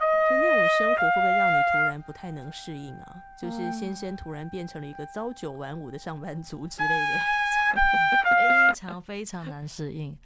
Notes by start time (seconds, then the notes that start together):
0.00 D#5
0.97 F5
1.94 G5
6.78 G#5
7.76 G5
8.24 F5